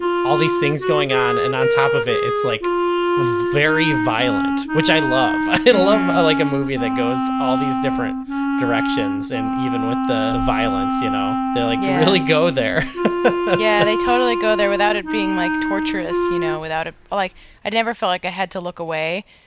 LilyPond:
\new Staff \with { instrumentName = "clarinet" } { \time 4/4 \tempo 4 = 116 f'4. fis'8 gis'4 ais'4 | gis'4 f'2 dis'4 | cis'4 dis'2 cis'4~ | cis'4 c'2. |
cis'2 c'2~ | c'1~ | c'4 f'2.~ | f'4 dis'2 f'4 | }